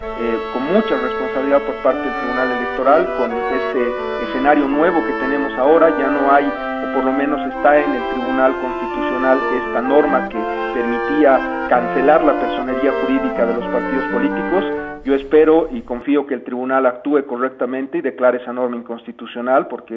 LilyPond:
<<
  \new Staff \with { instrumentName = "flute" } { \time 4/4 \tempo 4 = 128 e''1 | fis''2 e''4 fis''8 e''8 | d''2 cis''2 | d''2 e''4. f''8 |
g''2 a''2~ | a''4 g''4 f''8 g''4.~ | g''4 f''2 e''4~ | e''4 d''8 c''8 ais'4 a'4 | }
  \new Staff \with { instrumentName = "oboe" } { \time 4/4 cis''1 | d''2 ais'8 b'8 cis''4 | b'2 a'2 | g'1 |
c''2. d''4~ | d''4 g'4 c''4 d''4 | c''8 ais'8 a'4 b'4 c''4~ | c''8 ais'8 a'4. g'4 fis'8 | }
  \new Staff \with { instrumentName = "clarinet" } { \time 4/4 a'1~ | a'4. g'4. fis'4~ | fis'4 e'2. | d'2 c'2 |
e'8 f'8 g'8 e'8 f'2~ | f'4 e'4 f'2 | e'4 f'2 g'4 | c'4 d'2. | }
  \new Staff \with { instrumentName = "bassoon" } { \time 4/4 a1 | d'8 cis'8 b4 cis'8 b8 ais4 | b8 a8 gis4 a2 | ais4 b4 c'2~ |
c'8 d'8 e'8 c'8 f'8 e'8 d'8 c'8 | ais8 a8 ais8 g8 a4 ais4 | c'4 f4 d'4 c'8 ais8 | a8 g8 fis4 g4 d4 | }
>>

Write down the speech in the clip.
eh, con mucha responsabilidad por parte del Tribunal Electoral, con este escenario nuevo que tenemos ahora, ya no hay, o por lo menos está en el Tribunal Constitucional esta norma que permitía cancelar la personería jurídica de los partidos políticos. Yo espero y confío que el Tribunal actúe correctamente y declare esa norma inconstitucional porque